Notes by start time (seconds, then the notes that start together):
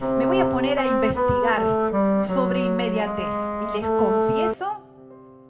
0.00 C3
0.76 C4
1.14 B3
1.55 A3
1.91 G3
2.27 F#3
3.04 G#3
3.80 A3